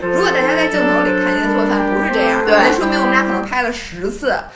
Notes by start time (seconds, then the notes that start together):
0.00 F3 F4 A4 C5
0.36 D#4
0.69 F#3 D4 D5
1.05 C5
1.42 G3 A#4
1.76 G4
2.08 A3 C4 C5
2.43 D4 F#4
2.77 G3 E4 G4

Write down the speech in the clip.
如果大家在镜头里看见做饭不是这样的，那说明我们俩可能拍了十次，